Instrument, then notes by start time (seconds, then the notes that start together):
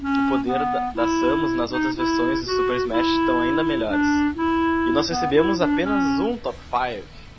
clarinet
0.00 C#4
0.44 B3
0.94 E4
1.69 D#4
1.95 E4
2.44 F#4
2.89 E4
3.88 D4
4.34 E4
5.08 B3
5.34 E4
5.58 D4
5.81 C#4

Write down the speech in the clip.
o poder da, da Samus nas outras versões do Super Smash estão ainda melhores. E nós recebemos apenas um top 5,